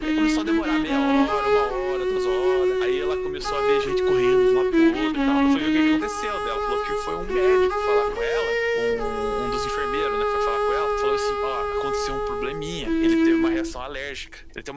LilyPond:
\new Staff \with { instrumentName = "viola" } { \time 4/4 \tempo 4 = 140 dis'4 e'8 dis'8 cis'4 gis'4 | fis'1 | gis'4 fis'2 e'8 dis'8 | cis'4 dis'4 gis'2~ |
gis'4 fis'4 gis'4 ais'4~ | ais'4 gis'2.~ | gis'1~ | gis'2 e'2 | }